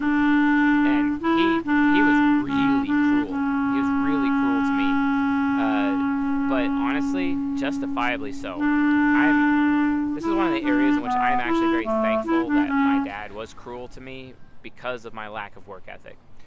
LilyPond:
\new Staff \with { instrumentName = "clarinet" } { \time 4/4 \tempo 4 = 147 d'2. e'4 | d'2 cis'4 d'4 | cis'1~ | cis'1~ |
cis'1~ | cis'4 d'2.~ | d'4 e'4 d'4 b4 | e'4 a4 e'8 d'8 cis'4 | }